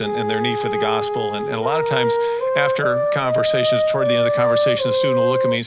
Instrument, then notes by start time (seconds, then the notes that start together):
horn
0.00 G#4
1.60 A#4
2.39 C5
2.81 D5
3.21 D#5
3.98 D5
4.78 C5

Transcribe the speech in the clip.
and, and their need for the gospel. And, and, a lot of times, after conversations, toward the end of the conversation, the student will look at me and